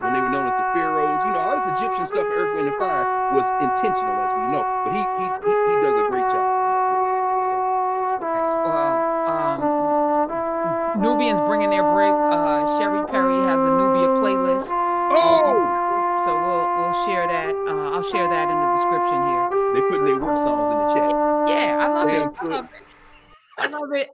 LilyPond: \new Staff \with { instrumentName = "trombone" } { \time 4/4 \tempo 4 = 86 fis'2. gis'4 | fis'2.~ fis'8. gis'16~ | gis'8. fis'2. e'16~ | e'4.~ e'16 d'4 e'4 d'16~ |
d'2~ d'8. c'4~ c'16~ | c'4 f'2.~ | f'4 g'4 f'2 | g'4 d'2. | }